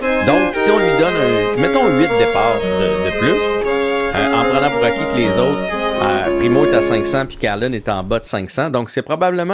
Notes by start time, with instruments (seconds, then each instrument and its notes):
0.00 bassoon C4, horn D#4, viola C5, violin G#5
0.26 bassoon D4, horn F4
0.52 bassoon D#4, horn G4, viola A#4, violin G5
0.79 violin F5
1.03 bassoon G#3, horn G#4, viola C5, violin D#5
1.56 bassoon C#4, viola C#5, violin F5
1.80 bassoon C4
2.08 bassoon A#3, horn A#4
2.33 bassoon G#3
2.59 bassoon F#3, violin D#5
3.10 bassoon G#3, horn G#4, viola C5
3.62 bassoon C#3, viola C#5, violin F5
4.12 bassoon C#4, horn C#4, viola G#4
4.40 bassoon C4
4.66 bassoon A#3, viola A#4
4.95 bassoon G#3
5.18 bassoon F#3, violin D#5
5.68 bassoon G#3, horn C4, viola G#4
5.96 viola F#4
6.21 bassoon C#3, horn G#3, viola F4, violin C#5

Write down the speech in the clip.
Donc, si on lui donne un, mettons 8 départs de, plus, euh, en prenant pour acquis que les autres, euh, Primo est à 500, puis Carlin est en bas de 500, donc c'est probablement